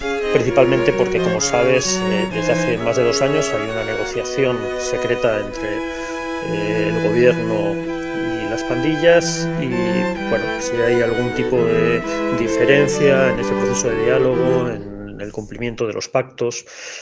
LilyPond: <<
  \new Staff \with { instrumentName = "violin" } { \time 4/4 \tempo 4 = 130 f''8 dis''8 cis''4. dis''16 cis''16 f''8. gis''16 | ais''4 gis''4 e''2 | fis''4 dis''2. | gis''1~ |
gis''4 g''2.~ | g''4 a''4 g''4 fis''4~ | fis''4 e''2 c''4 | d''8 c''8 b'4 a'4 g'4 | }
  \new Staff \with { instrumentName = "violin" } { \time 4/4 gis'4 ais'4. c''8 cis''4~ | cis''4 c''4 cis''2~ | cis''4 b'2.~ | b'1~ |
b'1~ | b'4 c''4 b'2~ | b'8 a'8 gis'4 b'4 a'4~ | a'4 g'4 fis'4 e'4 | }
  \new Staff \with { instrumentName = "viola" } { \time 4/4 cis'8 dis'8 f'4 fis'4 gis'4 | fis'8. f'16 dis'4 gis'2 | fis'1 | e'1~ |
e'1~ | e'1 | dis'4 b4 e'2 | d'2~ d'8 c'8 b4 | }
  \new Staff \with { instrumentName = "cello" } { \time 4/4 cis'8 c'8 ais8 gis8 fis8 f8 cis4 | fis4 e4 cis'2 | ais4 b2. | e'2 e2~ |
e4 e'2. | e4 fis4 g8 a8 b4 | b,4 e4 gis4 a8 g8 | fis4 g4 d4 e4 | }
>>